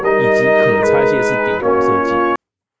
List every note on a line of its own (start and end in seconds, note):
0.00 0.80 G3
0.00 1.61 D#4
0.00 1.18 A#4
0.00 0.82 D#5
0.80 1.59 G#3
0.80 1.61 B4
1.19 1.58 G#4
1.58 2.36 A#3
1.58 2.36 C#4
1.58 1.98 F#4
1.58 2.36 C#5
2.00 2.36 F4